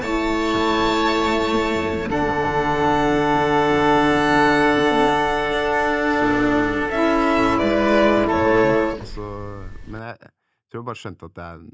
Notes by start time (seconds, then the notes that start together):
0.00 A3 E4 C#5 A5
2.06 D3 D4 A4 F#5
5.51 D4
6.90 C#4 E4 E5
7.58 G#3 B4 D5
8.27 A3 A4 C#5